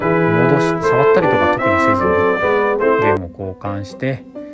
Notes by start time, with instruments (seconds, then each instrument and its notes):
0.00 tuba E3, trombone E4, horn G#4, trumpet B4
0.80 tuba A3, horn A4, trumpet C5
1.21 tuba B3, trombone D4, horn G4, trumpet D5
1.39 horn F4
1.58 tuba C4, trombone C4, horn E4, trumpet E5
1.99 tuba F#3, horn A4, trumpet D5
2.40 tuba G#3, trombone B3, horn B4
2.79 tuba A3, trombone C4, horn E4, trumpet C5
3.00 trombone D4, horn F#4